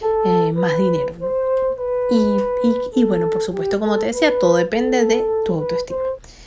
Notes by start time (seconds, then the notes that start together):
0.01 A4
0.55 B4
1.20 C5
1.77 B4
2.92 A4
3.52 G4
3.82 A4
4.11 B4
4.72 A4
5.57 B4
5.88 C5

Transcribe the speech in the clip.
Eh, más dinero. Y, y, bueno, por supuesto, como te decía, todo depende de tu autoestima.